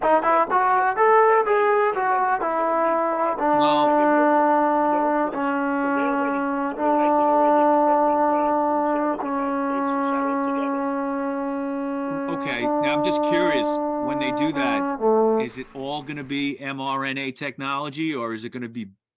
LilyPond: \new Staff \with { instrumentName = "trombone" } { \time 4/4 \tempo 4 = 124 dis'8 e'8 fis'4 a'4 gis'4 | fis'4 e'2 d'4~ | d'2. cis'4~ | cis'2 d'2~ |
d'2. cis'4~ | cis'1~ | cis'2 d'2~ | d'2 cis'4 a4 | }